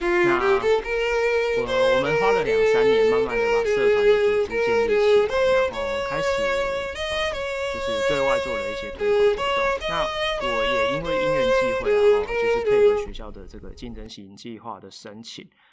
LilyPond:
\new Staff \with { instrumentName = "violin" } { \time 4/4 \tempo 4 = 147 f'4 g'8 a'8 ais'2 | c''4 ais'4 a'2 | ais'4 gis'2 ais'4 | gis'4 c''4 cis''2~ |
cis''4 dis''4 cis''2~ | cis''2 gis'4 cis''4 | dis''4. cis''4. c''4~ | c''4 gis'4 ais'4 gis'4 | }